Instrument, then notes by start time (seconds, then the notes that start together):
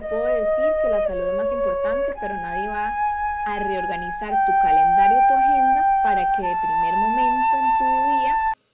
flute
0.00 D#5
1.06 C#5
2.14 G#5
4.27 G5
6.41 A5